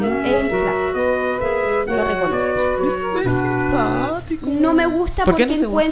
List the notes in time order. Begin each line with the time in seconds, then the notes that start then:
0.00 A#3 C#4 F#4 E5
0.24 G#3 G#4
0.47 F#3 F#4 A#4
0.93 B3 B4 D#5
1.40 A#3 G#4 E5
1.63 G#3
1.86 A#3 F#4 C#5 F#5
2.08 F#3
2.31 B3 D5
2.53 B4
2.77 F#3 C#5
3.00 A#4
3.10 E4
3.23 B2 D4 F#4 B4